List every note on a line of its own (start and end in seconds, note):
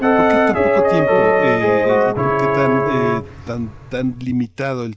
0.00 0.54 C4
0.00 0.53 A4
0.00 0.53 D#5
0.00 0.54 F#5
0.53 1.09 C#4
0.53 1.06 G#4
0.53 1.61 C#5
0.53 0.81 E5
0.83 2.16 D#5
1.06 1.61 F#3
1.06 1.60 A4
1.60 2.15 G#3
1.60 1.86 G#4
1.60 2.14 C5
1.88 2.15 F#4
2.14 3.23 C#3
2.14 3.23 E4
2.14 3.21 G#4
2.14 3.23 C#5